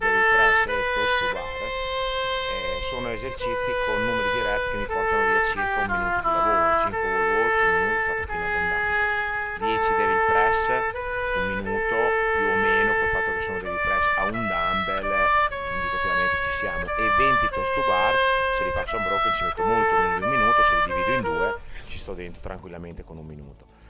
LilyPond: \new Staff \with { instrumentName = "oboe" } { \time 4/4 \tempo 4 = 89 a'4 b'4 c''2~ | c''4 b'2~ b'16 a'8.~ | a'16 g'8 f'8 e'4 a'4.~ a'16~ | a'16 gis'2 a'4.~ a'16~ |
a'16 b'4 a'2~ a'8.~ | a'16 d''4 e''4 d''8. cis''4~ | cis''4 d''4 c''2 | e''4 a'4 d''4 c''8 ais'8 | }